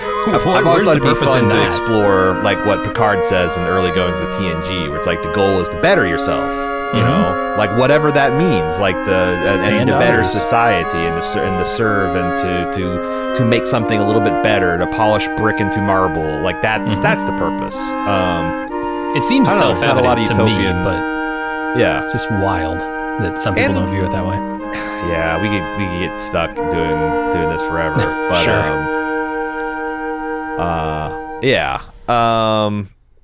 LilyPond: <<
  \new Staff \with { instrumentName = "flute" } { \time 4/4 \tempo 4 = 61 dis''4 d''4 dis''4 f''4 | dis''2 f''2 | fis''4 gis''4 fis''8 f''8 fis''4 | f''4 dis''4 f''4 g''4~ |
g''8 gis''8 ais''4 gis''4 ais''4 | gis''4 g''2. | ais''4 gis''2 f''4 | g''1 | }
  \new Staff \with { instrumentName = "oboe" } { \time 4/4 b'4 ais'4. dis''8 cis''4~ | cis''4 c''4 cis''2~ | cis''4 c''4 ais'8 cis''4 c''8 | cis''4 c''4 ais'2~ |
ais'2 c''4 ais'4~ | ais'1~ | ais'4 c''2 ais'4~ | ais'1 | }
  \new Staff \with { instrumentName = "clarinet" } { \time 4/4 gis'8 fis'8 f'4 dis'4 ais'4~ | ais'4 gis'2. | ais'4 dis'8 f'8 fis'8 ais'8 gis'4~ | gis'4. fis'8 f'4 dis'4~ |
dis'4 d'4 dis'4 f'4~ | f'4 dis'2.~ | dis'2. d'4 | dis'1 | }
  \new Staff \with { instrumentName = "bassoon" } { \time 4/4 gis4 ais4 c'4 ais8 gis8 | fis4 gis4 cis'4 c'4 | ais4 c'8 cis'8 dis'4 gis4 | cis'4 c'4 d'4 dis'4~ |
dis'4 g4 c'4 d'4~ | d'4 dis'2. | g4 gis2 ais4 | dis1 | }
>>